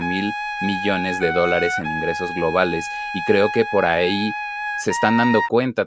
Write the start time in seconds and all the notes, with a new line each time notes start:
0.00 G#5
1.20 F#5
1.83 G#5
4.88 A#5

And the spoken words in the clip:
mil millones de dólares en ingresos globales. Y creo que por ahí se están dando cuenta